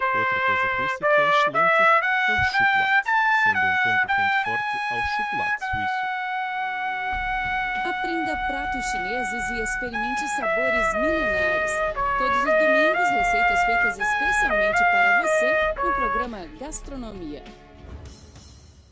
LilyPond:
\new Staff \with { instrumentName = "trumpet" } { \time 4/4 \tempo 4 = 118 c''2 d''4 e''4 | fis''4 g''4 a''4 fis''4 | g''8. gis''2~ gis''16 fis''4~ | fis''1~ |
fis''2.~ fis''8 gis''8~ | gis''8 e''4 dis''2 cis''8~ | cis''8 dis''4 f''2 gis''8~ | gis''8 dis''8 f''4 dis''4 cis''4 | }